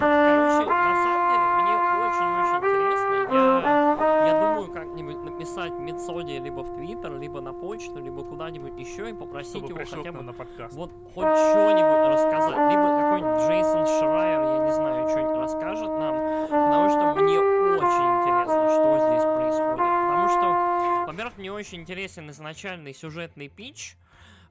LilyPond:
\new Staff \with { instrumentName = "trombone" } { \time 4/4 \tempo 4 = 91 d'4 f'2. | g'4 c'8 d'8 dis'4 f'4~ | f'1~ | f'1~ |
f'4 dis'2 d'4 | dis'1~ | dis'4 d'4 g'4 f'4 | dis'2 f'2 | }